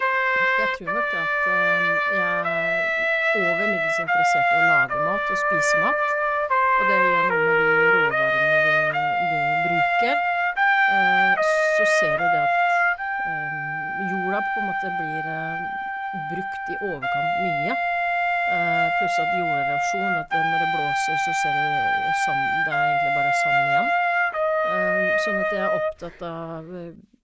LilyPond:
\new Staff \with { instrumentName = "trumpet" } { \time 4/4 \tempo 4 = 74 c''4 d''2 e''4~ | e''4 f''4 d''2 | c''4 ais'4 dis''4 f''4~ | f''4 g''4 dis''4 f''4 |
g''1~ | g''4 f''2.~ | f''4 g''2. | f''2 dis''2 | }